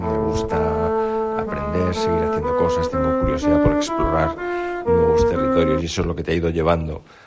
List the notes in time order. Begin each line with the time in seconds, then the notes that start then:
0.00 A2
0.49 A3
1.46 G#3
1.94 A3
2.41 B3
2.91 C4
3.40 D4
3.86 E4
4.36 F4
4.84 A#3
5.33 C4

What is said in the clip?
Me gusta aprender, seguir haciendo cosas, tengo curiosidad por explorar nuevos territorios y eso es lo que te ha ido llevando